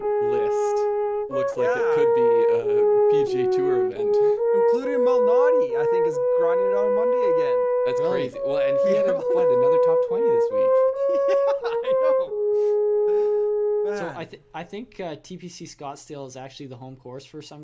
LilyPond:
\new Staff \with { instrumentName = "horn" } { \time 4/4 \tempo 4 = 137 gis'2. cis''8 b'8 | ais'2 gis'4. fis'8~ | fis'4 gis'4 ais'4 b'4~ | b'4 ais'4 b'2~ |
b'2. cis''4~ | cis''4 b'2 ais'4 | c''4 cis''4. ais'8 c''4 | gis'1 | }